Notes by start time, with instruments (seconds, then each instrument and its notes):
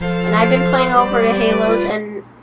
0.00 cello F3, viola A4, violin C5 F5
0.93 cello G3, viola G4, violin D5
1.44 violin B4
1.66 viola F4